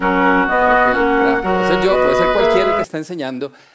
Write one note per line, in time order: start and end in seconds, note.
0.00 0.46 F#3
0.00 0.47 C#4
0.00 1.42 F#4
0.00 0.48 A#4
0.47 0.91 B3
0.47 0.95 B3
0.47 0.94 D#5
0.91 1.42 A#3
0.91 1.39 C#4
0.91 1.88 F#5
1.42 1.87 F#3
1.42 2.35 F#4
1.42 1.87 A#4
1.87 2.35 B3
1.87 2.82 B4
1.87 2.37 D#5
2.35 2.59 A#3
2.35 2.82 G#4
2.35 2.84 E5
2.60 2.84 G#3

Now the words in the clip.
puede que, ¿verdad? Puedo ser yo, puede ser cualquiera el que está enseñando.